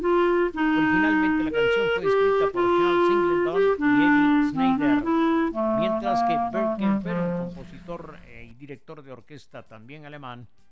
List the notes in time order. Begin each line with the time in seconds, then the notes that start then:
0.00 F4
0.54 D#4
1.50 A#4
2.02 G4
2.53 F4
3.52 G4
3.77 D4
4.52 C4
4.77 D4
5.02 E4
5.52 A3
6.01 A#3
6.51 A3
6.76 G3
7.01 F3